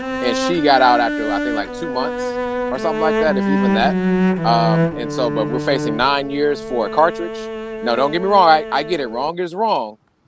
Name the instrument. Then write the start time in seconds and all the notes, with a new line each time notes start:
cello
0.00 C4
0.55 D4
1.65 B3
2.76 A3
3.26 G3
3.82 F#3
4.37 E3
4.91 D3
6.02 A3